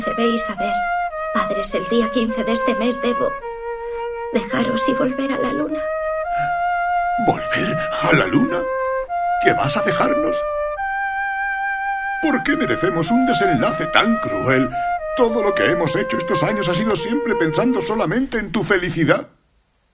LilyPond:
\new Staff \with { instrumentName = "flute" } { \time 4/4 \tempo 4 = 106 dis''4 f''4 dis''4 cis''4 | c''4 cis''4 ais'2 | c''4 cis''4 dis''4 f''4~ | f''4 dis''4. cis''8 c''4 |
f''4 d''2 g''4~ | g''2 dis''4 f''4 | dis''2 f''8 dis''8 d''4 | c''2 ais'2 | }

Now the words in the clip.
debéis saber. Padres, el día 15 de este mes debo dejaros y volver a la luna. ¿Volver a la luna? ¿Que vas a dejarnos? ¿Por qué merecemos un desenlace tan cruel? Todo lo que hemos hecho estos años ha sido siempre pensando solamente en tu felicidad.